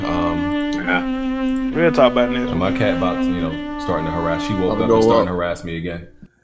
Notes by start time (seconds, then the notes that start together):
0.00 D4
0.83 C4
1.73 B3
2.61 C4
3.50 D4